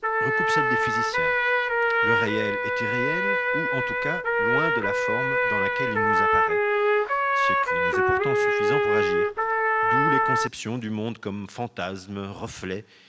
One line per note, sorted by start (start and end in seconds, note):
0.03 1.13 A4
1.13 1.69 B4
1.69 2.26 A#4
2.26 4.24 B4
4.24 4.81 A#4
4.82 5.95 B4
5.95 6.49 A4
6.49 7.05 G#4
7.08 7.64 C#5
7.66 7.93 B4
7.93 8.19 F#4
8.19 9.32 G#4
9.37 10.47 A4